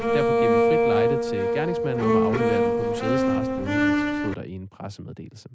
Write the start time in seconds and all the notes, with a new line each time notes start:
0.00 A#3
2.01 A3
2.35 A#3
2.99 C4
3.66 D4